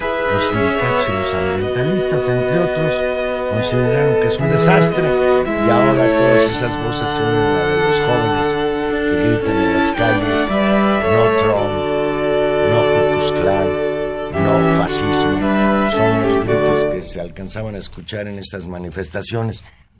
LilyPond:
<<
  \new Staff \with { instrumentName = "violin" } { \time 4/4 \tempo 4 = 113 e''2. dis''4~ | dis''1~ | dis''16 e''4 dis''4 e''4 cis''8.~ | cis''16 fis''2.~ fis''8.~ |
fis''4.~ fis''16 a''4 g''8 fis''8 e''16~ | e''4.~ e''16 d''2~ d''16~ | d''2. e''4 | fis''4 e''2 d''4 | }
  \new Staff \with { instrumentName = "violin" } { \time 4/4 b'4 cis''2 b'4~ | b'1~ | b'2.~ b'16 a'8.~ | a'1~ |
a'2~ a'8. d''4~ d''16~ | d''8. cis''4 a'2~ a'16~ | a'2. g'4 | fis'4 b'4 a'8 g'8 fis'4 | }
  \new Staff \with { instrumentName = "viola" } { \time 4/4 gis'2 fis'2~ | fis'2~ fis'8. gis'8 a'8.~ | a'16 gis'4 fis'4 e'4.~ e'16~ | e'16 d'2.~ d'8.~ |
d'4.~ d'16 e'4 d'4 b'16~ | b'8. a'4 fis'2~ fis'16~ | fis'2. cis'4 | d'2 cis'4 a4 | }
  \new Staff \with { instrumentName = "cello" } { \time 4/4 e'8 dis'8 cis'8 b8 ais4 b4~ | b1~ | b16 e4 b4 gis4 a8.~ | a16 d2.~ d8.~ |
d8. d'4 cis'4 b8 a8 g16~ | g8. a4 d2~ d16~ | d2. e4 | d4 g4 a4 d4 | }
>>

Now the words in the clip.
los sindicatos y los ambientalistas, entre otros, consideraron que es un desastre y ahora todas esas voces se unen a la de los jóvenes que gritan en las calles, no Trump, no Ku no fascismo, son los gritos que se alcanzaban a escuchar en estas manifestaciones.